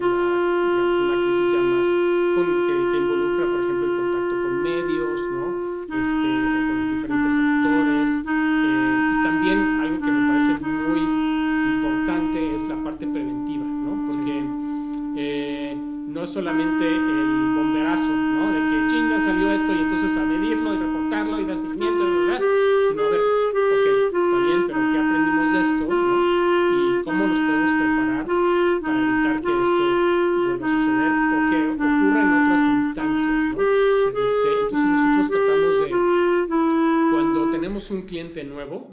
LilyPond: \new Staff \with { instrumentName = "clarinet" } { \time 4/4 \tempo 4 = 51 f'1~ | f'4 dis'4 d'4 dis'4~ | dis'8 d'8 dis'2 d'4~ | d'2 dis'2~ |
dis'2~ dis'8 f'8 g'8 gis'8 | g'8 f'8 dis'4 f'4 dis'4 | f'8 dis'8 f'4 dis'4 d'4 | dis'8 g'8 gis'8 d'8 g'8 f'8 e'4 | }